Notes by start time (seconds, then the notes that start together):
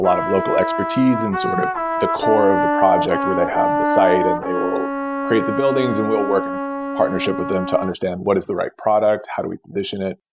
0.04 E4
1.32 F#4
1.75 E4
2.20 D4
3.08 C#4
3.53 D4
4.42 C#4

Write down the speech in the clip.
lot of local expertise in sort of the core of the project where they have the site and they will create the buildings and we'll work in partnership with them to understand what is the right product, how do we position it,